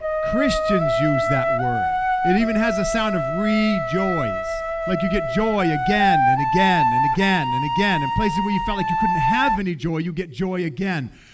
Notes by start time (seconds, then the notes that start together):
0.00 D#5
0.79 E5
1.58 F#5
2.39 E5
5.57 F#5
5.97 G5
6.36 A5
7.18 A#5
8.76 A5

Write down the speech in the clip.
Christians use that word. It even has a sound of rejoice. Like you get joy again and again and again and again. In places where you felt like you couldn't have any joy, you get joy again.